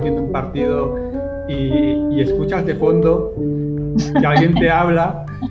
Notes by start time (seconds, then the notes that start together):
0.00 A#3
0.27 F#3
0.57 B3
1.12 C#4
1.70 D4
2.23 G3
2.79 A3
3.36 D3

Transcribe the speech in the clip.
viendo un partido y, y, escuchas de fondo que alguien te habla